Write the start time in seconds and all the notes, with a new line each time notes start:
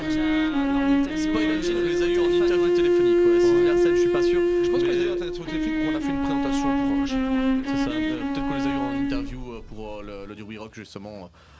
0.00 D#4
0.52 C#4
1.09 D#4
1.61 F4
5.47 D#4
6.00 C#4
7.08 C4
7.65 C#4
7.89 D#4
8.19 C#4